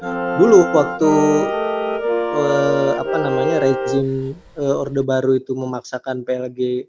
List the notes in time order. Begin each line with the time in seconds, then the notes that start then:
0.00 F3 C4 A4 F5
0.97 G3 G4 A#4 D#5
1.50 A3
1.99 A#3 F4 D5
3.01 D#3 G4 C5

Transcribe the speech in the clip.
dulu waktu, eee, apa namanya, rezim, eee, Orde Baru itu memaksakan PLG,